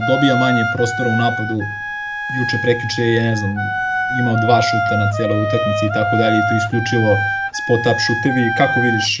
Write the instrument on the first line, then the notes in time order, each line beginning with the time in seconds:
clarinet
0.00 F5
0.76 F#5
1.58 G#5
3.55 F#5
4.33 F5
5.12 D#5
5.89 F5
6.71 G5
7.52 G#5
8.27 G5